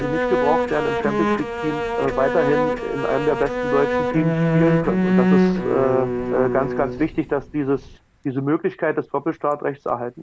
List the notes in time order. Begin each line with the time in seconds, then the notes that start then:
0.00 B3
0.68 A#3
1.03 G#3
1.39 A#3
2.09 B3
2.77 A#3
3.46 B3
4.14 E3
4.86 F#3
5.57 B2